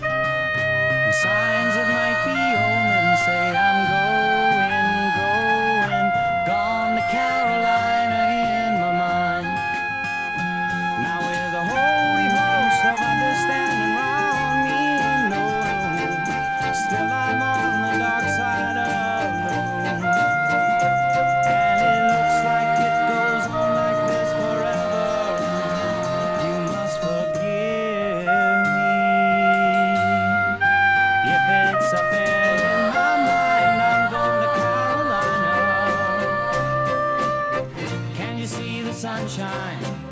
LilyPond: \new Staff \with { instrumentName = "trumpet" } { \time 4/4 \tempo 4 = 51 dis''2 f''4 g''4 | gis''4 f''2. | gis''2 g''4 gis''4~ | gis''4 g''2.~ |
g''4 f''2. | dis''1 | f''2 g''4 dis''4 | f''4 d''2. | }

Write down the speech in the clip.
And signs that might be omens say I'm going, gone to Carolina in my mind. Now with a holy host of understanding round me, no, no, still I'm on the dark side of the moon. And it looks like it goes on like this forever. You must forgive It's up in, in my mind, I'm going to Carolina. Can you see the sunshine?